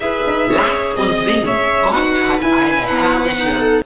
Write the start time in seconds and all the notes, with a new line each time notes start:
0.00 E4 G#4 B4 E5
0.26 D#4
0.49 C#4 C#5
0.95 C4 D#5
1.44 C#4 C#5 E5
1.91 D#4 F#4 B4 F#5
2.40 E4 G#5
2.86 B3 F#5
3.36 D#4
3.59 A4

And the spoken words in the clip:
lasst uns singen, Gott hat eine herrliche